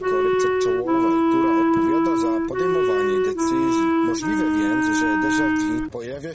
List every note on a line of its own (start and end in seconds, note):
0.00 0.83 F#4
0.83 2.51 E4
2.51 3.34 F#4
3.34 4.18 E4
4.18 5.87 D#4